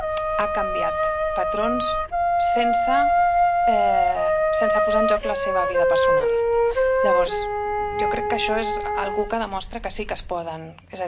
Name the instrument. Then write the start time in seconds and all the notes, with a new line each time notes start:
flute
0.00 D#5
2.10 F5
4.15 D#5
5.21 C#5
5.73 C5
6.21 A#4
6.75 C5
7.27 G#4